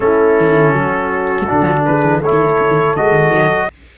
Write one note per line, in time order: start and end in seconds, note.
0.00 0.72 A3
0.00 1.46 C#4
0.00 0.75 E4
0.00 1.84 A4
0.72 1.46 F#3
0.72 1.86 F#4
1.47 2.22 D3
1.47 2.21 D4
1.85 2.19 G#4
1.85 2.22 B4
2.19 2.96 A3
2.19 3.68 A4
2.19 2.96 C#5
2.26 2.97 E4
2.96 3.33 G#3
2.96 3.69 F#4
2.96 3.69 D#5
3.33 3.69 F#3